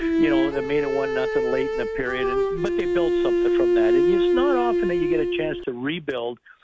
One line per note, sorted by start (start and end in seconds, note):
0.00 0.51 E4
0.51 2.04 A4
2.06 2.56 G4
2.56 5.64 F4